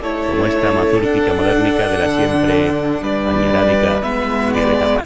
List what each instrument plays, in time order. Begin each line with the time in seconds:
0.00 cello A3, viola E4, violin A4 C#5
1.02 viola D4, cello D4, violin F#5
2.04 cello D3
3.01 cello G3, violin B4 D5
4.01 cello G#3, viola B3, violin E5
4.54 violin D5